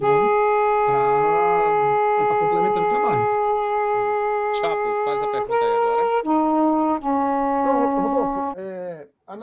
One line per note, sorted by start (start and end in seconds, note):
0.00 5.46 G#4
5.48 6.22 A#4
6.22 6.98 D#4
6.98 8.54 C#4